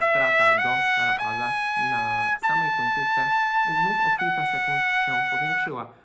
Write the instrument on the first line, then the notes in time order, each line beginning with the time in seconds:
trumpet
0.00 E5
0.58 F#5
1.18 G#5
2.42 A5
4.18 F#5